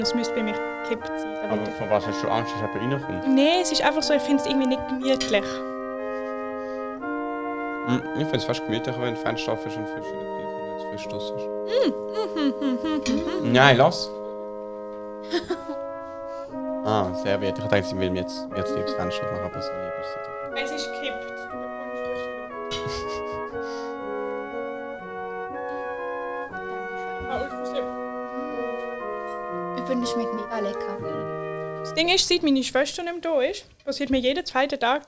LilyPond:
<<
  \new Staff \with { instrumentName = "trumpet" } { \time 4/4 \tempo 4 = 60 f''4 g''4 gis''4 g''4~ | g''4 dis''2 f''4 | g''2 ais''4 gis''4~ | gis''1~ |
gis''2~ gis''8 dis''4 e''8~ | e''8 fis''4 dis''4 cis''4 fis''8~ | fis''4. gis''4 fis''4 dis''8~ | dis''2 d''4 dis''4 | }
  \new Staff \with { instrumentName = "horn" } { \time 4/4 ais'2.~ ais'8 c''8 | d''4 c''2 ais'4~ | ais'2. c''4~ | c''2.~ c''8 cis''8~ |
cis''8 dis''2 c''4 cis''8~ | cis''4. b'4 gis'4 ais'8 | b'8 cis''8 ais'8 b'4 ais'4 b'8~ | b'2 ais'2 | }
  \new Staff \with { instrumentName = "trombone" } { \time 4/4 d'4 dis'4 f'4 dis'4 | d'4 g'4 gis'4 f'4 | dis'1~ | dis'2.~ dis'8 e'8~ |
e'8 dis'2 gis'4.~ | gis'8 fis'2 e'8 dis'8 cis'8~ | cis'4 fis'4 f'8 fis'4.~ | fis'4 f'4. g'16 gis'16 g'4 | }
  \new Staff \with { instrumentName = "tuba" } { \time 4/4 ais4 dis'4 d'4 dis'4 | b4 c'2 d'4 | dis'2 g4 gis4~ | gis2.~ gis8 cis'8~ |
cis'8 c'2 gis4 cis'8~ | cis'8 ais4 b2 ais8 | gis8 ais8 fis8 cis'4 fis4 b8~ | b8 ais8 gis8 f8 ais4 dis4 | }
>>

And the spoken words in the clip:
Es müsste bei mir gekippt sein. Aber von was hast du Angst, dass jemand reinkommt? Nee, es ist einfach so, ich finde es irgendwie nicht gemütlich. Mm, Ich finde es fast gemütlicher, wenn das Fenster offen ist und frische Luft reinkommt, wenn es frisch draus ist. Nein, lass. ah, sehr wert. Ich dachte, sie will mir jetzt, mir jetzt das Fenster aufmachen, aber so lieb ist sie doch nicht. Es ist gekippt, du bekommst frische Luft. Dankeschön. Versehen. Mm. Ich finde, es schmeckt mega lecker. Das Ding ist, seit meine Schwester nicht mehr da ist, passiert mir jeden zweiten Tag,